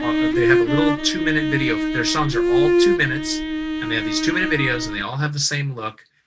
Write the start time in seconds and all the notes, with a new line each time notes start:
0.00 D#4
0.32 F4
0.66 D4
0.97 D#4
2.32 F4
2.99 D#4